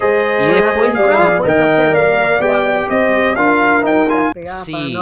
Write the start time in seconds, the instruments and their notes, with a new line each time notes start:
0.00 tuba G#3, trombone G#4, horn C5, trumpet D#5
0.94 tuba G3, horn D5, trumpet F5
1.18 tuba F3
1.43 tuba D#3, trombone A#4, horn D#5, trumpet G5
1.91 tuba A#3, horn D5, trumpet F5
2.38 tuba B3, trombone G4, trumpet G5
2.89 tuba C4, horn C5, trumpet D#5
3.35 tuba D4, trombone F4, horn A#4, trumpet F5
3.82 trombone D#4, tuba D#4, trumpet G5
4.08 trombone F4, trumpet G#5